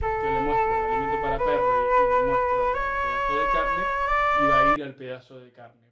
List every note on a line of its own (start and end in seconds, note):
0.01 1.38 A4
1.38 2.74 B4
2.74 4.07 C#5
4.07 4.75 D5